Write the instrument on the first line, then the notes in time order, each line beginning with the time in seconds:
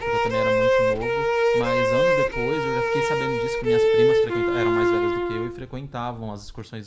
violin
0.00 A#4
0.29 C5
1.01 A#4
1.63 C5
2.31 A#4
3.64 A4
4.29 F4